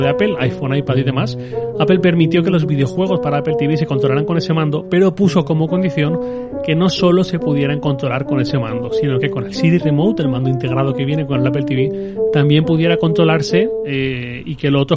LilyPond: \new Staff \with { instrumentName = "tuba" } { \time 4/4 \tempo 4 = 138 b4 fis4 b,4. ais8 | gis8 fis8 e4 fis4 b4 | ais4 gis4 fis2 | cis4 cis'4 b4 cis'4 |
fis4 b4 cis'4 d'8 cis'8 | b8 a8 g4 c'8 d'8 e'8 c'8 | f'8 e'8 b8 cis'8 d'4 g4 | a4 b8 a8 gis4 a4 | }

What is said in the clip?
de Apple, iPhone, iPad y demás, Apple permitió que los videojuegos para Apple TV se controlaran con ese mando, pero puso como condición que no solo se pudieran controlar con ese mando, sino que con el CD Remote, el mando integrado que viene con el Apple TV, también pudiera controlarse eh, y que lo otro